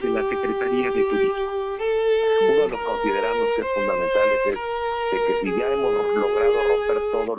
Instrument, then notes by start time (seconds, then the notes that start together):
violin
0.00 G4
1.79 A4
2.73 A#4
3.61 C5
4.54 A#4
5.45 G#4